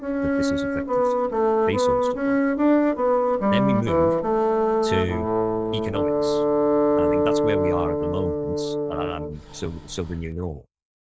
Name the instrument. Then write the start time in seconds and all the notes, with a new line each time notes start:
bassoon
0.00 C#4
0.86 B3
1.31 A3
1.71 B3
2.14 C#4
2.57 D4
2.95 B3
3.40 G3
3.85 E3
4.22 A3
5.07 A2
5.92 D3